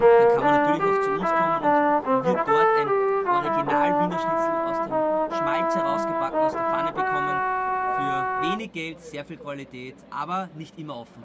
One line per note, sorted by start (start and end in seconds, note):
0.00 0.40 A#3
0.41 0.79 D4
0.79 1.20 G4
1.22 1.62 E4
1.62 2.02 D4
2.05 2.23 C4
2.23 2.34 B3
2.34 2.44 E4
2.47 2.87 A4
2.87 3.25 G4
3.25 3.44 F4
3.44 3.65 E4
3.70 4.10 D4
4.10 4.90 E4
4.90 5.30 D#4
5.30 6.32 E4
6.32 6.52 D#4
6.53 6.94 E4
6.96 8.59 F#4